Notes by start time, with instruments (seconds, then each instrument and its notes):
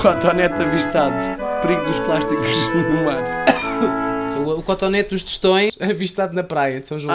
0.00 bassoon G#3, clarinet E4, oboe B4, flute E5
0.47 bassoon E3, clarinet D4, oboe G#4
0.93 bassoon F#3, clarinet C#4, oboe A4
1.37 bassoon G#3, clarinet B3, oboe B4, flute D5
1.81 bassoon A3, clarinet C#4, flute C#5
2.05 clarinet D4
2.26 clarinet E4, oboe A4
2.68 bassoon E3, flute B4
3.14 clarinet B3, oboe G#4
3.59 bassoon A2, clarinet C#4, oboe E4, flute A4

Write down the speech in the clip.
Cotonete avistado. Perigo dos plásticos no mar. O, o cotonete dos tostões avistado na praia de São João.